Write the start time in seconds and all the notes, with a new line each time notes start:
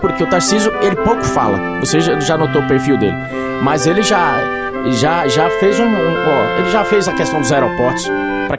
0.00 C4 E4 E5
0.45 F#3 A4 D5
0.70 G#3 B3 B4
0.93 A3 C4 E4 C5
1.16 G3 D5
1.40 F3 A4
1.86 G3 B3 G4
2.33 C3 C4 E5
3.29 C4 G4 C5
3.77 B3 D5 G5
4.72 C4 C5 E5
5.19 A3 A4
5.66 C4 A#4
5.91 G4
6.10 F3 A4 F5
6.62 F4
7.06 C4 E4 G5
7.55 F3 F4 A5
7.78 E4
8.02 G3 D4 G5
8.27 B4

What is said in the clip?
porque o Tarcísio, ele pouco fala. Você já, notou o perfil dele. Mas ele já, já, já fez um, um- ó, ele já fez a questão dos aeroportos. Para